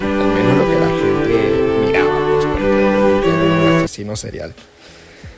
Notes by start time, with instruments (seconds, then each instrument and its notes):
0.00 cello G3, viola D4, violin G4 B4
0.33 cello F#3
0.64 cello E3, viola E4
0.97 cello D3
1.29 cello C3, violin A4
1.93 cello D3, viola D4, violin F#4
2.58 cello G3, violin G4 B4
3.22 cello E3, viola E4, violin C#5